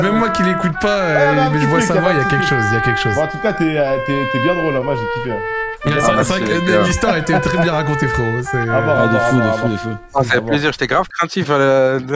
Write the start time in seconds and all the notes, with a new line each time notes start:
0.00 E4
0.74 F#4
0.98 G#4
1.49 A4
1.94 G4
3.85 C5
4.81 A#4
5.27 A4
5.80 D5
6.25 C5
7.24 B4
7.70 A4
8.44 G4
8.66 F4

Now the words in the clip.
Même moi qui l'écoute pas, Ouais, euh, mais je vois truc, sa voix, il y a quelque chose, il y a quelque chose. Bon, en tout cas, t'es euh, t'es- t'es bien drôle. hein. Moi, j'ai kiffé. hein. Ouais, C'est vrai que gars. l'histoire a été très bien racontée, frérot. C'est- À voir, Ah, de fou, de fou, de fou. Ah, ça fait plaisir, j'étais grave craintif à, la-